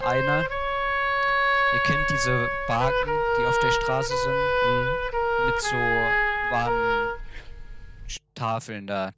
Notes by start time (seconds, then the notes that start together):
0.00 C5
0.49 C#5
2.79 B4
3.06 A#4
4.09 B4
5.12 A#4
5.62 G#4
6.65 A#4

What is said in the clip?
einer, ihr kennt diese Barken, die auf der Straße sind, Mhm. mit so Warntafeln da,